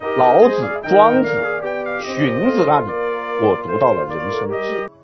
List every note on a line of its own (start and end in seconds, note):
0.00 0.40 D#4
0.00 0.41 G4
0.00 0.42 A#4
0.00 0.59 D#5
0.41 0.83 G#3
0.41 0.82 G#4
0.41 0.60 C5
0.60 0.81 D5
0.60 0.81 F5
0.82 1.24 D#3
0.82 1.44 A#4
0.82 1.22 D#5
0.82 1.23 G5
1.22 1.62 A#3
1.22 2.04 D5
1.22 1.64 F5
1.44 1.61 G#4
1.61 2.02 B3
1.61 2.42 G4
1.61 1.85 G5
1.85 2.04 F5
2.04 2.23 C4
2.04 2.87 C5
2.04 2.85 D#5
2.23 2.44 A#3
2.44 2.85 A3
2.44 4.48 F4
2.85 3.65 A#3
2.85 3.68 A#4
2.85 3.67 D5
3.65 4.06 A3
3.65 4.08 C5
3.65 4.07 C5
4.07 4.27 A#3
4.07 4.88 A#4
4.07 4.50 D5
4.30 4.46 A3
4.46 4.87 G3
4.46 4.88 G4
4.46 4.88 D#5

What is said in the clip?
老子、庄子、荀子那里，我读到了人生志。